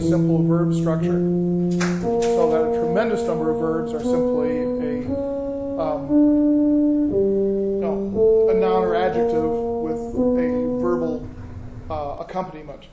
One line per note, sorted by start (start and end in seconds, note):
0.00 1.00 E3
1.00 2.02 F3
2.02 4.03 A#3
4.03 5.05 B3
5.07 6.07 C#4
6.07 7.09 D4
7.10 8.12 G3
8.14 9.11 A3
9.11 10.13 A#3
10.16 11.18 B3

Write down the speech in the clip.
simple verb structure, so that a tremendous number of verbs are simply a um, noun or adjective with a verbal accompaniment,